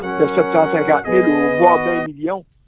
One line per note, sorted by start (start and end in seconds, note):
0.00 1.03 F#3
0.00 1.04 C#4
0.00 1.04 A#4
0.00 1.04 F#5
1.04 2.06 B3
1.04 1.56 G#4
1.04 2.06 B4
1.04 2.06 D#5
1.57 2.06 F#4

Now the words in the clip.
de 750 000 ou voire d'un million,